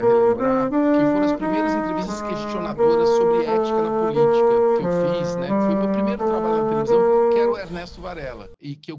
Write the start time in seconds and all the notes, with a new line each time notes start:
0.00 A#3
0.38 C4
0.70 D4
1.40 D#4
2.06 G#3
2.76 A#3
3.45 A3
4.13 A#3
4.81 F3
5.47 G3
6.17 A3
6.86 A#3